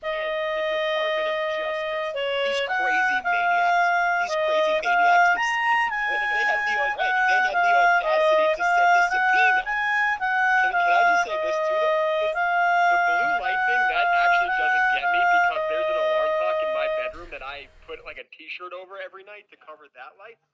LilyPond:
\new Staff \with { instrumentName = "clarinet" } { \time 4/4 \tempo 4 = 112 dis''1 | cis''4 fis''4 f''2 | dis''4 f''4 ais''4 gis''4~ | gis''4 fis''4 f''4 dis''4 |
f''4 fis''4 gis''4 fis''4 | f''4 dis''2 f''4~ | f''4 fis''4 f''4 fis''4 | f''4 dis''2. | }